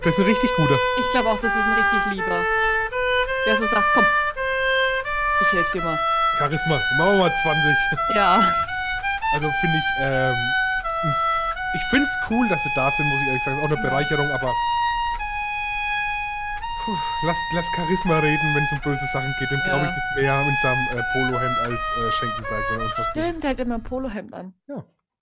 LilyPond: \new Staff \with { instrumentName = "oboe" } { \time 4/4 \tempo 4 = 83 b'2 g'4 a'4 | b'8 c''8 d''4 c''4 d''4 | e''4 fis''4 g''4 e''4 | fis''8 g''16 a''16 g''4 fis''4 e''4 |
fis''4 gis''2 fis''4 | ais''4 gis''2 ais''4~ | ais''4 gis''4 fis''2 | gis''4 fis''8 e''8 dis''4 cis''8 dis''16 e''16 | }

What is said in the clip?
Das ist ein richtig guter. Ich glaube auch, das ist ein richtig lieber. Der so sagt, komm, ich helfe dir mal. Charisma. Machen wir mal 20. Ja, Also finde ich, ähm, ich finde es cool, dass sie da sind, muss ich ehrlich sagen. Ist auch eine Ja. Bereicherung, aber puh, lass, lass Charisma reden, wenn es um böse Sachen geht. Dem glaube ich Ja. das mehr in seinem äh, Polohemd als äh, Schenkenberg, wenn er uns was stimmt, halt immer ein Polohemd an.